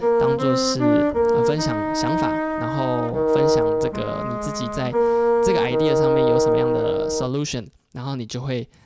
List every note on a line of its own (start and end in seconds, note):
0.00 0.37 A#3
0.37 0.76 C4
0.78 1.13 D4
1.13 1.53 A#3
1.56 3.12 D#4
3.12 3.91 D#3
3.92 4.90 G#3
4.91 5.68 A#3
5.68 7.26 D#3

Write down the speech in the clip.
当做是呃分享想法，然后分享这个你自己在。这个 idea 上面有什么样的 solution，然后你就会